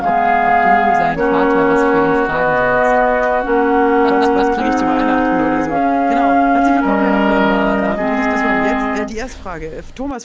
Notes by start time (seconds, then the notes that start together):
0.00 G#3 G#4 F5
0.07 B3
1.14 A#3 C#4 F#4 C#5
2.30 B3 D#5
3.43 A#3 C#4 F#5
4.56 C4 D#4 G#4
5.68 C#4 F5
6.80 G3 A#4 D#5
7.97 G#3 C4 G#4